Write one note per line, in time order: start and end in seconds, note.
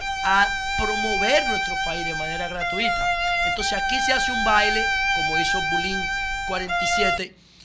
0.00 2.56 G5
2.60 3.58 F5
3.58 6.66 G5
6.68 7.18 F5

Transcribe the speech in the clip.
a promover nuestro país de manera gratuita. Entonces, aquí se hace un baile, como hizo Bulín 47,